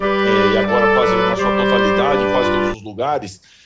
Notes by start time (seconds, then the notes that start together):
0.00 G3 G4 B4 D5
0.67 A4
1.01 F#3 B4
1.35 G3 G4 C5
2.04 G2 B4
2.40 F4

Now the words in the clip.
é, e agora quase na sua totalidade, em quase todos os lugares,